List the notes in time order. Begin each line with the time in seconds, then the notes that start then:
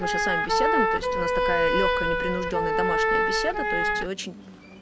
0.00 G#4
0.48 A4
1.01 B4
2.53 A4
3.54 G#4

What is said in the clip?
мы сейчас с вами беседуем, то есть у нас такая легкая, непринужденная домашняя беседа, то есть очень